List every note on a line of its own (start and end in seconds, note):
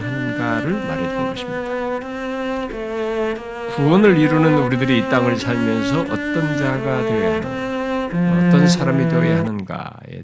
0.00 0.67 D4
0.69 1.35 C4
1.35 2.02 B3
2.02 2.69 C4
2.72 3.36 A3
3.36 4.03 A#3
4.07 4.71 B3
4.71 5.39 C4
5.40 6.06 C#4
6.06 6.74 D4
6.75 7.42 A3
7.42 8.10 C4
8.11 8.77 F3
8.77 9.44 E3